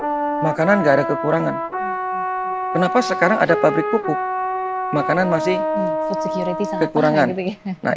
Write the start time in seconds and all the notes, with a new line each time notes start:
0.00 D4
0.58 E4
1.72 F#4
3.48 G#4
4.03 F#4
5.20 D#4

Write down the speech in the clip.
Makanan nggak ada kekurangan. Kenapa sekarang ada pabrik pupuk? Makanan masih hmm, food security sangat kekurangan. Gitu ya. Nah